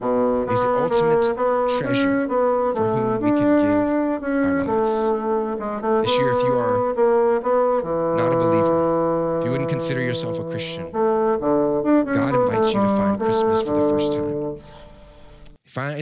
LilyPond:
\new Staff \with { instrumentName = "bassoon" } { \time 4/4 \tempo 4 = 132 b,4 b4 ais4 b4 | cis'4 b4 a4 d'4~ | d'4~ d'16 cis'4 a4.~ a16~ | a16 gis8 a8 b2 ais8.~ |
ais16 b4 e2~ e8.~ | e1 | a4 d4 d'8 cis'8 b8 a8 | g4 a4 d2 | }